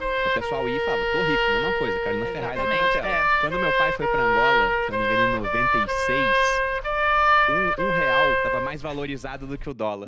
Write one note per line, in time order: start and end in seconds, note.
0.00 0.40 C5
0.40 2.53 A#4
2.54 3.02 C5
3.02 3.50 D5
3.50 3.97 C5
4.01 4.91 A#4
4.91 5.39 C5
5.43 5.87 D5
5.87 6.81 C5
6.84 7.77 D5
7.77 8.71 C5